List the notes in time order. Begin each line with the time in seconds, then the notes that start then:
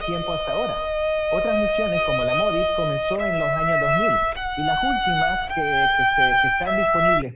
0.00 D#5
3.19 E5
4.35 F#5
5.49 G5
6.66 E5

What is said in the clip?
tiempo hasta ahora. Otras misiones como la MODIS comenzó en los años 2000 y las últimas que, se, que están disponibles